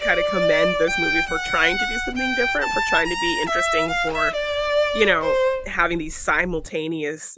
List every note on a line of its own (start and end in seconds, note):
0.00 0.86 D5
0.86 1.26 G5
1.26 2.13 F#5
2.15 2.59 G5
2.61 3.05 A5
3.05 3.46 A#5
3.46 3.88 E5
3.88 4.10 F5
4.14 4.33 E5
4.33 5.20 D5
5.21 5.65 C5